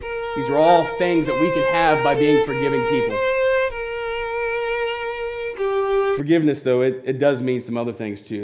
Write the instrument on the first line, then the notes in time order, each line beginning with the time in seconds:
violin
0.01 A#4
1.25 C5
1.85 A#4
2.15 A4
2.47 A#4
3.09 C5
3.69 A#4
5.57 G4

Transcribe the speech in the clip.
These are all things that we can have by being forgiving people. Forgiveness, though, it, it does mean some other things too.